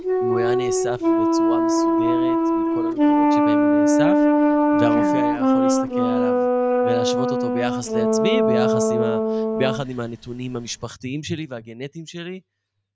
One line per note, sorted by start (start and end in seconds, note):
0.00 0.97 F#4
0.97 2.93 E4
2.93 5.37 D4
5.37 5.86 C4
5.87 7.83 B3
7.83 9.80 A3